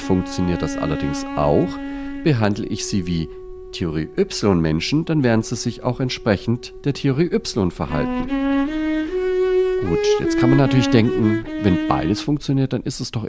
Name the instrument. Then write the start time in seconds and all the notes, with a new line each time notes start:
viola
0.00 C#4
2.34 F#4
7.89 B3
8.28 C#4
8.67 D#4
9.08 F#4
9.85 G#4
10.23 E4
10.63 C#4
11.04 F#4
11.22 E4
11.46 D#4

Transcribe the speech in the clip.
funktioniert das allerdings auch. Behandle ich sie wie Theorie Y Menschen, dann werden sie sich auch entsprechend der Theorie Y verhalten. Gut, jetzt kann man natürlich denken, wenn beides funktioniert, dann ist es doch